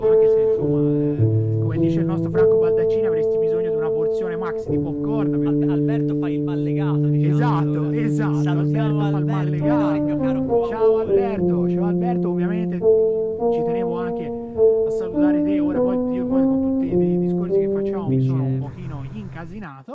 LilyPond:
\new Staff \with { instrumentName = "tuba" } { \time 4/4 \tempo 4 = 103 a4 d4 a,4 e4 | a1 | d1~ | d1~ |
d8 d'4 c'8 ais8 a8 g8 f8~ | f2 a4 ais4~ | ais4 a4 d'4 b4 | c'4 f4 g4 c4 | }